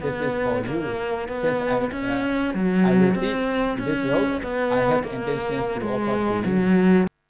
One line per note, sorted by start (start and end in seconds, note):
0.00 0.62 B3
0.66 1.28 A#3
1.28 1.90 B3
1.91 2.54 C#4
2.54 3.15 F#3
3.15 3.77 C4
3.78 4.41 C#4
4.43 5.03 B3
5.03 5.81 A#3
5.81 6.43 G#3
6.45 7.07 F#3